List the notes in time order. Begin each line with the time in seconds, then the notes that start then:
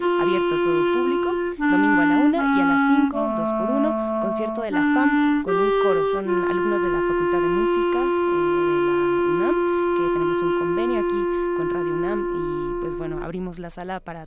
0.00 F4
1.57 D4
2.34 C#4
3.11 A3
4.70 D4
5.44 G4
6.24 F4